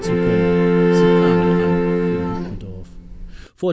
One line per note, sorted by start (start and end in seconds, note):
0.00 2.43 F3
0.00 2.45 C4
0.00 2.40 A4
0.07 2.46 F4